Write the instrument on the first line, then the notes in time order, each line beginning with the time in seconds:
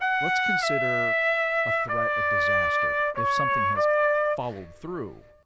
trumpet
0.00 F#5
0.61 E5
1.88 D5
3.15 C#5
3.76 D5